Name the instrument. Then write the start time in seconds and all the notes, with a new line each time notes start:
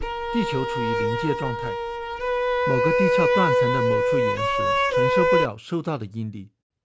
violin
0.01 A#4
2.20 B4
4.36 C#5
4.91 B4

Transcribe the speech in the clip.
地球处于临界状态，某个地壳断层的某处岩石承受不了受到的应力，